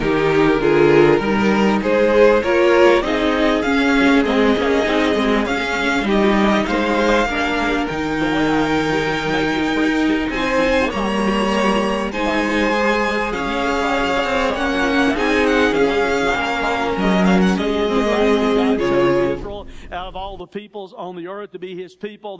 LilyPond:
<<
  \new Staff \with { instrumentName = "violin" } { \time 4/4 \tempo 4 = 99 ais'2. c''4 | cis''4 dis''4 f''4 dis''4~ | dis''4 f''4 dis''4 f''4~ | f''4 g''2.~ |
g''4 gis''4 ais''2 | gis''2 f''2 | fis''4 gis''8 fis''8 f''2 | dis''8 f''16 fis''16 dis''2 cis''4 | }
  \new Staff \with { instrumentName = "violin" } { \time 4/4 g'4 gis'4 ais'4 gis'4 | ais'4 gis'2.~ | gis'2 g'4 c''4 | ais'1~ |
ais'4 c''4 cis''2 | c''2 cis''2~ | cis''4 gis'2 ais'4~ | ais'4 gis'2. | }
  \new Staff \with { instrumentName = "viola" } { \time 4/4 dis'4 f'4 dis'2 | f'4 dis'4 cis'4 c'8 cis'8 | dis'8 c'8 cis'4 dis'2 | d'4 dis'2.~ |
dis'2 ais2 | dis'4 gis'2. | cis'4 dis'4 cis'2~ | cis'4. c'16 ais16 c'4 f'4 | }
  \new Staff \with { instrumentName = "cello" } { \time 4/4 dis4 d4 g4 gis4 | ais4 c'4 cis'4 gis8 ais8 | c'8 gis8 cis'4 g4 gis4 | ais4 dis2. |
dis'4 c'4 g2 | gis2 cis'4. c'8 | ais4 c'4 cis'4 ais4 | fis4 gis2 cis4 | }
>>